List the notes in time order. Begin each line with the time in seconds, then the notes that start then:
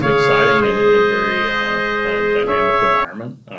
0.00 C#3 G#4 C#5 F5
0.59 G#3 C5 D#5
2.46 C#4 C#5 E5